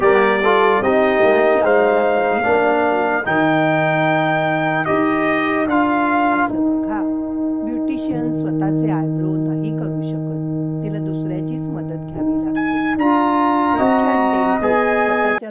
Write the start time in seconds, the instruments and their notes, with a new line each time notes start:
0.00 tuba G3, trombone G4, horn A#4, trumpet D5
0.42 trombone F4, horn A4
0.81 tuba C4, trombone D#4, horn G4, trumpet D#5
1.23 tuba A#3
1.62 tuba G#3, horn C5, trumpet F5
2.42 tuba A#3, trombone D4, horn A#4
3.24 tuba D#3, trombone D#4, trumpet G5
4.85 tuba D#4, trombone G4, trumpet D#5
5.66 tuba D4, trombone F4, trumpet F5
6.49 tuba D#4, trombone D#4, trumpet G5
8.10 tuba D#3
12.16 tuba D#4
12.55 trumpet G#5
12.96 tuba D4, trombone F4, trumpet A#5
13.77 tuba C4, trombone F#4, horn D#5
14.60 tuba B3, trombone G#4, trumpet G#5